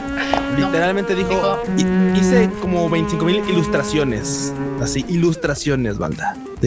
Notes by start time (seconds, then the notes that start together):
0.00 C#4
0.84 A#3
1.66 F#3
2.49 G#3
4.17 C#3